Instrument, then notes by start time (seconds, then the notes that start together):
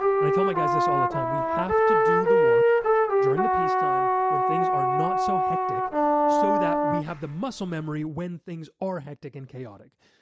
trombone
0.00 G4
0.55 F4
1.11 E4
1.68 A4
2.25 A#4
2.84 A4
3.09 G4
3.37 F#4
5.91 D4